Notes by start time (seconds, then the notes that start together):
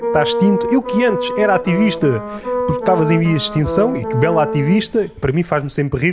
0.00 A#3
0.82 B3
1.64 E3
1.99 G#3
2.43 B3
2.79 A3
3.23 G#3
3.61 E3
4.01 A3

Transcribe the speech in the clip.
que está extinto. Eu que antes era ativista porque estavas em vias de extinção e que bela ativista, para mim faz-me sempre rir